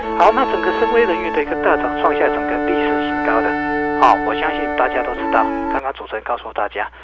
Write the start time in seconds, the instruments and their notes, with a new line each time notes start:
0.00 bassoon A3, clarinet E4, oboe C#5, flute A5
1.42 bassoon D3, clarinet D4, oboe A4, flute F#5
4.41 bassoon D4
5.13 bassoon C#4, clarinet E4, flute A5
5.48 flute G#5
5.64 flute A5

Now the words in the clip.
好，那整个深威能源的一个大涨，创下整个历史新高的。好，我相信大家都知道，刚刚主持人告诉大家，